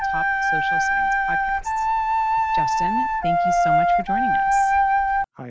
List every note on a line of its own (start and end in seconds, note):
0.00 1.60 G5
1.64 3.22 A5
3.22 4.02 F5
4.05 5.24 G5